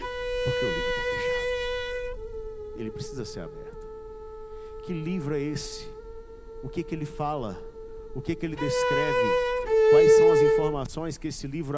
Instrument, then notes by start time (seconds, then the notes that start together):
viola
0.00 B4
2.13 A4
8.57 B4
9.66 A4